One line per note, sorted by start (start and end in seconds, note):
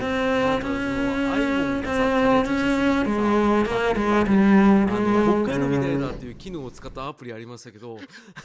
0.00 0.61 C4
0.61 1.83 C#4
1.85 2.45 C4
2.45 3.05 C#4
3.05 3.65 G#3
3.65 3.95 A#3
3.95 4.26 G#3
4.27 4.88 G3
4.89 5.47 G#3
5.47 6.08 C#3